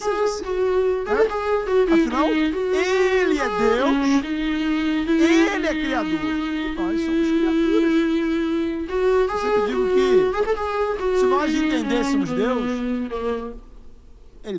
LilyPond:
\new Staff \with { instrumentName = "viola" } { \time 4/4 \tempo 4 = 142 gis'4 fis'4. gis'16 a'16 gis'4 | fis'8 e'8 dis'4 fis'2 | gis'4 cis'4 dis'2 | e'4 dis'2. |
e'1~ | e'4 fis'4 gis'4 fis'4~ | fis'8 gis'16 a'16 gis'4 fis'4 dis'4 | cis'4 b2 ais4 | }